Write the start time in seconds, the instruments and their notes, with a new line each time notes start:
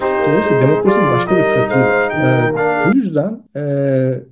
0.00 tuba C4, trombone D#4, horn G4, trumpet C5
0.19 tuba A#3
0.42 tuba G#3, horn G#4
0.84 tuba G3, trombone F4, trumpet D5
1.06 tuba F3
1.26 tuba G3, trombone D#4, horn A#4, trumpet D#5
1.67 tuba G#3, horn C5, trumpet F5
2.09 tuba D#3, horn A#4, trumpet G5
2.52 tuba A#3, trombone D4, trumpet F5
2.76 horn G#4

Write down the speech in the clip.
Dolayısıyla demokrasinin başka bir pratiği var. Ee, bu yüzden e,